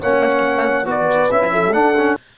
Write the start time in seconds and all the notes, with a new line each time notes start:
0.00 A#3 C#4 C#5 F#5
0.85 B3 F#4 B4 D5
1.31 C#4 E4 E5
1.51 A4
1.72 D4 F#5
1.97 C#4